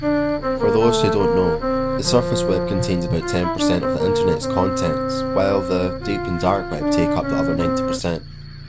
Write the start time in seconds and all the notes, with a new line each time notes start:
0.01 D4
0.41 C4
0.59 A#3
0.79 A3
1.17 A#3
1.60 C4
2.03 F3
3.19 F4
3.42 E4
3.57 D4
3.81 C4
3.97 A#3
4.41 C4
6.00 F4
6.79 D4
7.20 C#4
7.58 C4